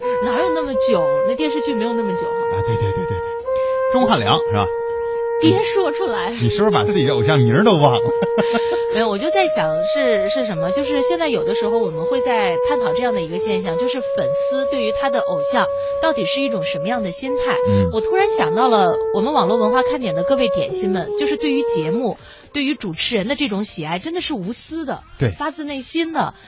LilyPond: \new Staff \with { instrumentName = "horn" } { \time 4/4 \tempo 4 = 87 b'4 c''4 ais'2~ | ais'4 c''4 ais'2~ | ais'4~ ais'16 gis'2 ais'8.~ | ais'4~ ais'16 dis''2 cis''8 b'16~ |
b'16 ais'4 b'2 a'8 b'16~ | b'16 cis''2.~ cis''8.~ | cis''4 b'4 a'2 | b'4 cis''4 fis'8 gis'8 ais'4 | }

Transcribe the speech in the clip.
哪有那么久？那电视剧没有那么久哈，啊，对对对对对，钟汉良是吧？别说出来。你是不是把自己的偶像名儿都忘了？没有，我就在想是是什么？就是现在有的时候我们会在探讨这样的一个现象，就是粉丝对于他的偶像到底是一种什么样的心态？嗯我突然想到了我们网络文化看点的各位点心们，就是对于节目、对于主持人的这种喜爱，真的是无私的，对发自内心的。